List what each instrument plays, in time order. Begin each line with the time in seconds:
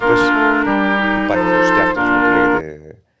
0.00 bassoon A#3, clarinet D4, oboe F4, flute A#4
0.33 bassoon A3
0.64 bassoon G3, oboe G4
0.98 clarinet D#4
1.32 bassoon F3, oboe A4, flute C5
1.95 bassoon A#2, clarinet D4, oboe F4, flute A#4